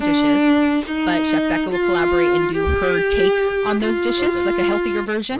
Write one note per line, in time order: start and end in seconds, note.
0.00 0.84 D4
0.86 1.71 D#4
1.71 2.54 F4
2.54 3.80 G4
3.81 5.07 F4